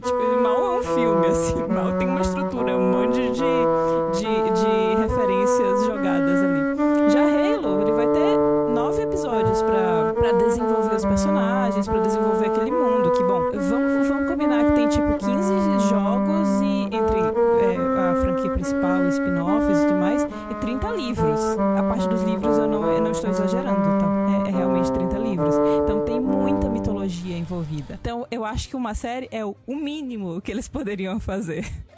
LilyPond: \new Staff \with { instrumentName = "bassoon" } { \time 4/4 \tempo 4 = 71 b4 e4 fis4 b,4 | e4 a4 b4 cis'4 | d'4 d2 a4 | ais8 a8 g4 a4 b4 |
cis'4 d'4 g2 | a8 ais8 c'4 cis'4 d'4 | gis4 a8 g8 fis8 d8 e8 fis8 | g4 c4 d4 g,4 | }